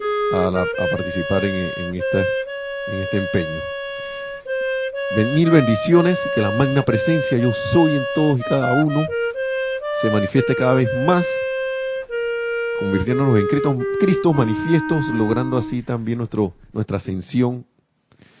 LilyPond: \new Staff \with { instrumentName = "clarinet" } { \time 4/4 \tempo 4 = 122 gis'4 ais'8 c''8 cis''2 | c''4 cis''2.~ | cis''4 c''4 cis''4 dis''4 | cis''2 c''4 cis''4~ |
cis''4 dis''8 f''8 dis''8 ais'8 c''4 | d''4 ais'4 c''2~ | c''8 ais'2 gis'4. | g'4 dis'2. | }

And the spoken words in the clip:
a, a participar en, esta, este empeño. Mil bendiciones, que la magna presencia yo soy en todos y cada uno se manifieste cada vez más, convirtiéndonos en Cristos, manifiestos, logrando así también nuestro, nuestra ascensión